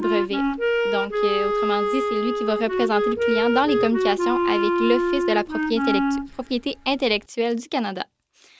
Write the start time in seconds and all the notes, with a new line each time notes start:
0.00 F4
0.29 C#4
0.57 A#4
1.09 G#4
2.65 F#4
2.88 G#4
3.16 A#4
3.64 G#4
3.91 F#4
4.16 F4
5.46 D#4
5.72 C#4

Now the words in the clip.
brevet. Donc, euh, autrement dit, c'est lui qui va représenter le client dans les communications avec l'Office de la propriété, intellectuelle du Canada.